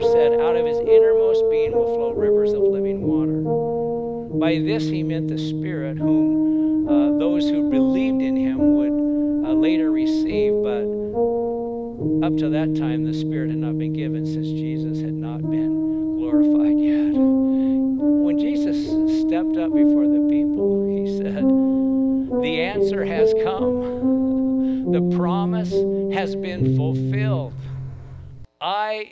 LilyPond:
\new Staff \with { instrumentName = "tuba" } { \time 4/4 \tempo 4 = 70 ais4 a4 ais8 gis8 g8 dis8 | ais4 dis2 dis'4 | d'4 c'4 d'4 dis'4 | gis4 ais4 dis2~ |
dis2 dis'4 d'4 | c'4 d'4 dis'4 d'4 | g4 c'4 b8 g8 a8 b8 | c'4 f4 g4 c4 | }